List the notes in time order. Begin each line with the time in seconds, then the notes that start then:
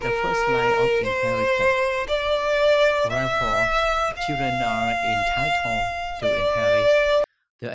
0.00 A#4
1.03 C5
2.07 D5
3.09 E5
4.16 F5
6.22 D5